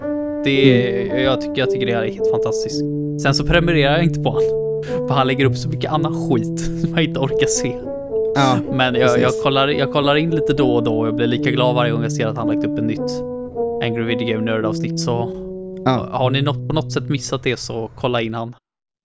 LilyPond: \new Staff \with { instrumentName = "tuba" } { \time 4/4 \tempo 4 = 111 d'4 g4 d'4 g4 | a4 d2. | a4 b4 b,4 e4~ | e4. a8 b8 cis'8 a8 d'8 |
cis'8 a4. b8 cis'8 a8 d'8~ | d'4 d2 d'4 | b4 ais4 b4 e4 | fis2 b,2 | }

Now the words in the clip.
Det mm. jag, tycker, jag tycker det är helt fantastiskt. Sen så prenumererar jag inte på honom. För han lägger upp så mycket annan skit som jag inte orkar se. Ja, Men jag, jag, kollar, jag kollar in lite då och då och jag blir lika glad varje gång jag ser att han lagt upp en nytt Angry Video Game Nerd avsnitt så ja. har ni något, på något sätt missat det så kolla in han.